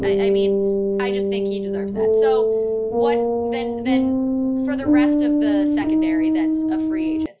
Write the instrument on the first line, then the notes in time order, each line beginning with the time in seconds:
tuba
0.00 G3
1.94 A3
2.91 A#3
3.84 C4
4.84 D4
5.82 D#4